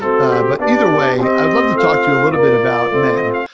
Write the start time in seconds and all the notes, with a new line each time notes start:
0.00 A3 C4 F#4 A4
0.30 G4
0.58 B3 D4 G4 D5
1.17 C4 D#5
1.74 A3 F4 F5
2.31 A#3 D5
2.89 A3 C4
3.16 D#5
3.33 F5